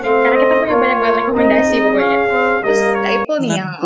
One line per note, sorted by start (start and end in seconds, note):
0.00 0.68 A3
0.00 0.67 C4
0.00 0.65 C5
0.00 0.34 F5
0.34 0.66 D#5
0.67 1.33 A#3
0.67 1.32 F4
0.67 1.67 A#4
0.67 1.33 C#5
1.34 1.99 C4
1.34 1.95 D#4
1.34 1.99 D#5
1.67 2.63 G#4
1.95 2.28 C#4
1.95 2.62 C#4
1.95 2.63 F5
2.29 2.62 C4
2.62 3.25 G3
2.62 3.25 A#3
2.62 3.25 A#4
2.62 2.94 D#5
2.94 3.25 C#5